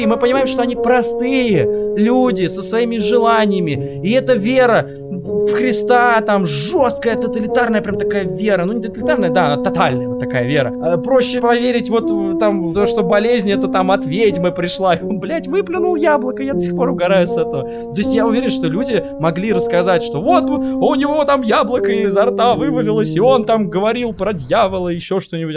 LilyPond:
\new Staff \with { instrumentName = "tuba" } { \time 4/4 \tempo 4 = 80 cis'8 c'8 ais4 gis4 fis4 | gis4 cis2 gis4~ | gis4 cis'8 b8 ais8 gis8 fis4 | b1 |
e'4 ais4 c'4 cis'4 | fis4 gis4 f4 ais4 | c'4 cis'4 ais4 c'4 | cis'4 g4 dis4 gis4 | }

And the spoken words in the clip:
И мы понимаем, что они простые люди со своими желаниями. И эта вера в Христа, там, жесткая, тоталитарная прям такая вера. Ну, не тоталитарная, да, она тотальная вот такая вера. А, проще поверить вот там в то, что болезнь это там от ведьмы пришла. Блядь, выплюнул яблоко, я до сих пор угораю с этого. То есть я уверен, что люди могли рассказать, что вот у него там яблоко изо рта вывалилось, и он там говорил про дьявола, еще что-нибудь,